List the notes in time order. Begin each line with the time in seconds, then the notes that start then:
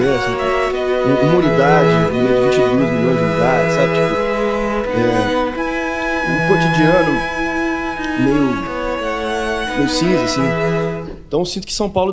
0.00 A#3 F#4 C#5 F#5
0.38 E5
0.70 B3 B4 D#5
1.41 E3 G#4 E5
2.10 B3 F#4 D#5
2.77 E3 G#4 E5
4.15 G#3
4.85 B3 D#4 F#5
5.53 E4 G#5
6.26 E3
6.95 E4
7.97 D#4
8.29 C#4 C#5
8.66 B3
8.99 A3 F#5
9.67 B3 D#4 B4
10.02 E5
10.37 E3 G#4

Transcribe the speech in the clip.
essa. um- um- uma unidade no meio de 22 milhões de unidades, sabe? Tipo, é, o cotidiano meio, meio cinza, assim. Então eu sinto que São Paulo